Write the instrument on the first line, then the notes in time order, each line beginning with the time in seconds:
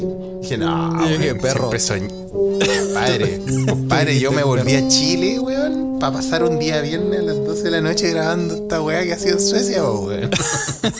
tuba
0.00 F#3
0.56 E3
1.16 F#3
2.33 G3
3.45 C3
4.65 C4
6.35 A#3
6.92 G#3
9.20 G3